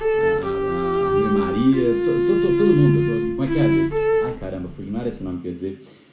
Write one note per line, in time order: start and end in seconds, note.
0.00 0.42 A4
0.42 1.73 G4
1.73 3.46 F4
3.47 3.91 E4
3.91 4.34 A4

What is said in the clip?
a Ave Maria, to, to, to, todo mundo. como é que é, Ai caramba, não era esse nome que eu ia dizer.